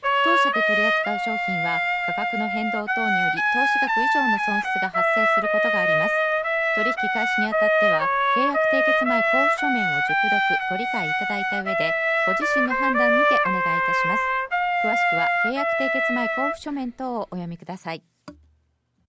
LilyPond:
\new Staff \with { instrumentName = "trumpet" } { \time 4/4 \tempo 4 = 116 cis''4 dis''4 f''2~ | f''4. fis''4 gis''4 a''8~ | a''8 gis''8 fis''8 e''4 dis''4.~ | dis''8 e''4 fis''4 dis''4 cis''8~ |
cis''8 dis''4 e''4 fis''4 g''8~ | g''8 fis''2 e''4. | d''8 c''8 d''4 c''2 | f''2 e''2 | }